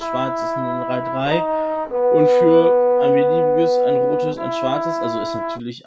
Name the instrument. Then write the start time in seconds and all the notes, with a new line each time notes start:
trombone
0.00 E4
1.29 D#4
1.89 B3
4.36 E4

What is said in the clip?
schwarzes, ein 3-3. Und für ein beliebiges, ein rotes, ein schwarzes, also ist natürlich